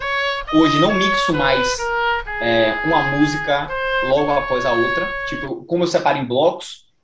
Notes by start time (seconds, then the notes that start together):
0.00 C#5
0.47 D#5
0.88 C#5
1.32 B4
1.77 A#4
2.26 G#4
3.68 C5
4.16 C#5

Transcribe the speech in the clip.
hoje não mixo mais é, uma música logo após a outra. Tipo, como eu separo em blocos,